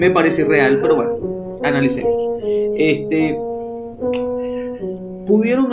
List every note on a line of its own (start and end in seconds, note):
0.00 0.40 F#3
0.40 0.80 G#3
0.80 1.20 A#3
1.21 1.60 F#3
1.60 2.00 B3
2.01 2.40 A#3
2.40 3.18 G#3
3.18 3.98 A#3
4.00 4.79 B3
4.79 5.59 F#3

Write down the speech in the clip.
me parece irreal, pero bueno, analicemos. Este, pudieron